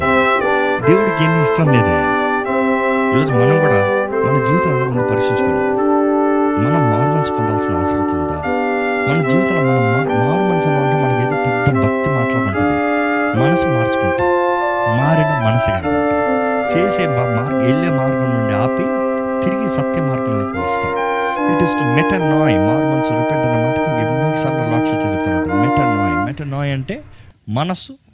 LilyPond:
<<
  \new Staff \with { instrumentName = "trumpet" } { \time 4/4 \tempo 4 = 73 e''8 d''8 c''4 d''4 e''4 | d''4 c''4 b'4 a'4~ | a'2~ a'16 f''4 e''8 f''16~ | f''16 g''4. f''8 e''4 f''8.~ |
f''16 g''4 a''4. g''8 f''8.~ | f''4~ f''16 e''2~ e''8.~ | e''4 f''8 g''8 gis''4 g''4~ | g''2. f''4 | }
  \new Staff \with { instrumentName = "horn" } { \time 4/4 g'4 a'4 g'2~ | g'4. fis'8 g'2 | fis'2~ fis'16 g'4.~ g'16~ | g'2.~ g'16 d''8.~ |
d''16 c''4. d''8 e''4 d''8.~ | d''4~ d''16 c''2~ c''8.~ | c''4 ais'4 b'8 ais'4.~ | ais'1 | }
  \new Staff \with { instrumentName = "trombone" } { \time 4/4 c'8 d'8 e'4 d'4 c'4 | b4 c'4 d'2~ | d'2.~ d'16 c'8.~ | c'16 d'2 c'4 gis'8.~ |
gis'16 g'4 f'4 e'4 a'8.~ | a'16 g'2.~ g'8.~ | g'4 f'2 dis'4~ | dis'2. f'4 | }
  \new Staff \with { instrumentName = "tuba" } { \time 4/4 c'8 b8 a4 b4 c'4 | g4 a4 b8 c'8 d'4~ | d'2~ d'16 b4 c'8.~ | c'16 b2 c'4 d'8.~ |
d'16 e'4 f'4 cis'4 d'8 c'16~ | c'16 b4 c'2~ c'8.~ | c'4 cis'4 d'4 dis'4~ | dis'4 dis4 dis'4 d'4 | }
>>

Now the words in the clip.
అయ్యా. దేవుడికి ఎన్ని ఇష్టం లేదయ్యా. ఈరోజు మనం కూడా మన జీవితం ఎలా ఉందో పరీక్షించుకోవాలండి. మనం మార్మన్స్ పొందాల్సిన అవసరం ఉందా? మన జీవితంలో మనం మా- మారుమనసు అని అంటే మనకి ఏదో పెద్ద భక్తి మాటలాగా ఉంటుంది. మనసు మార్చుకుంటాం. మారిన మనసు కలిగి ఉంటాం. చేసే మా- మార్గ వెళ్ళే మార్గం నుండి ఆపి తిరిగి సత్య మార్గంలోకి వస్తాం. ఇట్ ఇస్ టు మెటనాయ్ మారు మనసు రిపెంట్ అన్న మాటకి ఎన్నోసార్లు లాట్స్ షీట్ చెప్తాను ఉంటాను మెటనాయ్ నాయ్ నాయ్ అంటే మనసు